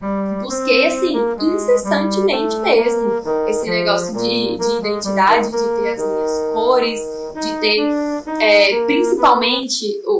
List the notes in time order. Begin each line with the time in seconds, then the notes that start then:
0.01 G3
0.48 C4
1.13 A#3
1.37 G#3
1.83 G3
2.31 A3
2.76 A#3
3.24 D#3
3.66 F3
4.12 A#2
4.58 A#3
4.81 G#3
5.03 G3
5.27 D#3
5.51 A#3
5.96 D#3
7.34 D#4
7.76 D4
8.26 D#4
8.70 A#3
9.16 B3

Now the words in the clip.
busquei, assim, incessantemente mesmo, esse negócio de, de identidade, de ter as minhas cores, de ter. É, principalmente,